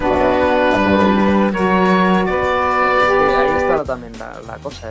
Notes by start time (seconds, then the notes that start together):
0.00 B3 D4 F#4 B4
0.76 G3 B4
1.51 F#3 F#4 A#4 C#5
2.25 B3 B4 D5
3.05 G4